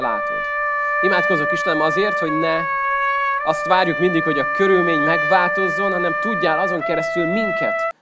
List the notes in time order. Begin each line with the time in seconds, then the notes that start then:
0.00 D5
2.26 C#5
3.39 D5
6.80 E5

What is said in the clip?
látod. Imádkozok Istenem azért, hogy ne azt várjuk mindig, hogy a körülmény megváltozzon, hanem tudjál azon keresztül minket